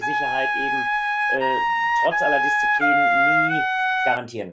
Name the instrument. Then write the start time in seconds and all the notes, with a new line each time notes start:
trumpet
0.00 G#5
1.40 A#5
2.10 G#5
2.80 F5
3.49 F#5